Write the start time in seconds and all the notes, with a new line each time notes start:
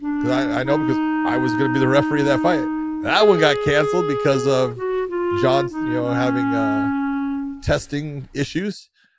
0.00 D4
0.62 D#4
3.15 G#4
4.76 F#4
5.08 F4
5.69 D#4
6.01 C#4